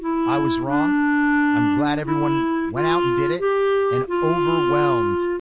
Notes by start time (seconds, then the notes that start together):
0.00 E4
0.66 D4
2.04 E4
2.73 F4
3.38 G4
4.07 F4